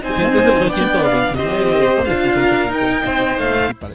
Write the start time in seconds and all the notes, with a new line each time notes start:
0.00 C4 D#4 C5 G#5
0.67 B3 D4 D5 G5
1.04 F5
1.34 C4 G4 C5 D#5
2.05 D4 F4 F5
2.35 A#4
2.68 D#4 G5
3.05 C4 C5
3.37 A3 F5